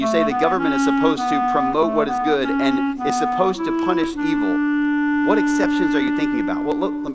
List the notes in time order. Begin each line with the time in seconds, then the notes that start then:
0.01 A3
0.29 B3
0.57 C#4
1.16 B3
1.78 A3
2.06 B3
2.41 C#4
2.96 B3
3.55 E4
4.14 D4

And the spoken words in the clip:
you say the government is supposed to promote what is good and is supposed to punish evil, what exceptions are you thinking about? Well, look, let